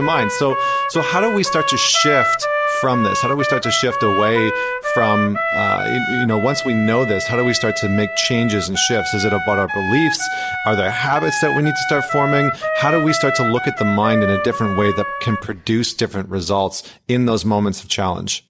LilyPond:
\new Staff \with { instrumentName = "trumpet" } { \time 4/4 \tempo 4 = 124 b'4 cis''4 b'4 cis''4 | e''4 d''4 cis''4 d''8 e''8 | cis''4 b'4 d''4 e''4 | fis''4 e''2.~ |
e''2 fis''2 | gis''4 fis''2 gis''4 | fis''4 e''4 dis''4 e''4 | fis''8 e''8 d''4 cis''2 | }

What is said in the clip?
mind. So, so how do we start to shift from this? How do we start to shift away from, uh, you know, once we know this, how do we start to make changes and shifts? Is it about our beliefs? Are there habits that we need to start forming? How do we start to look at the mind in a different way that can produce different results in those moments of challenge?